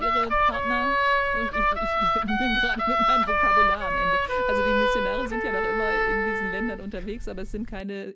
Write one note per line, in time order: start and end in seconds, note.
0.00 0.25 E5
0.29 0.52 D5
0.52 1.52 C#5
1.52 1.75 D5
1.75 2.25 E5
2.27 2.77 F#5
2.78 3.26 E5
3.26 3.76 D5
3.80 4.28 C#5
4.28 5.28 B4
5.30 6.80 A4